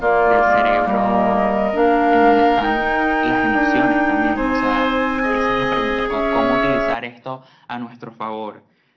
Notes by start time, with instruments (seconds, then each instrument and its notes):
0.00 bassoon A#3, clarinet A#3, oboe F4, flute D5
0.45 bassoon G#3
0.86 bassoon G3, oboe A#4, flute D#5
1.73 bassoon A#3, clarinet D4, flute F5
2.61 bassoon D#4, clarinet D#4, flute G5
3.53 bassoon D4
4.35 bassoon C4, oboe C5, flute G#5
5.22 clarinet G#4, oboe D#5
6.08 bassoon C#4, oboe C#5, flute E5